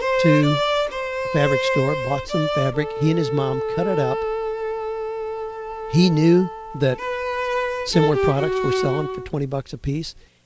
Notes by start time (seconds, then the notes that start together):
0.00 C5
0.42 D5
0.91 C5
2.29 D5
2.72 A4
6.98 B4
7.92 A4
8.13 G4
8.38 F#4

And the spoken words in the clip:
to a fabric store, bought some fabric. He and his mom cut it up. He knew that similar products were selling for 20 bucks a piece.